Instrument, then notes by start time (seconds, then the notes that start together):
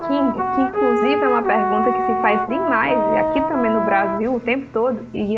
trombone
0.00 E4
0.37 F#4
0.73 G#4
1.43 F#4
2.48 E4
2.84 D#4
3.52 E4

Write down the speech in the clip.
King, que inclusive é uma pergunta que se faz demais, aqui também no Brasil, o tempo todo, e